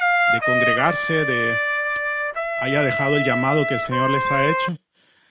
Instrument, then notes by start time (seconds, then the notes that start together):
trumpet
0.00 F5
0.41 D#5
0.77 D5
2.35 E5
3.91 C5